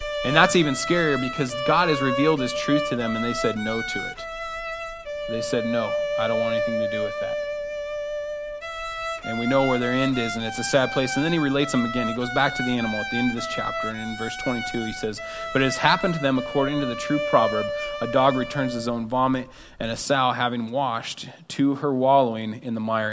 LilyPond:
\new Staff \with { instrumentName = "violin" } { \time 4/4 \tempo 4 = 101 d''4 e''4. d''8 cis''4 | d''4 e''4 fis''4 e''4~ | e''8 d''2.~ d''8~ | d''2~ d''8 e''4 f''8~ |
f''8 e''8 f''8 g''2 e''8~ | e''8 fis''4 g''4 e''4 fis''8~ | fis''4. e''2 d''8~ | d''1 | }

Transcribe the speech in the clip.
And that's even scarier because God has revealed his truth to them and they said no to it. They said, no, I don't want anything to do with that and we know where their end is, and it's a sad place. And then he relates them again. He goes back to the animal at the end of this chapter, and in verse 22, he says, But it has happened to them according to the true proverb a dog returns his own vomit, and a sow, having washed, to her wallowing in the mire.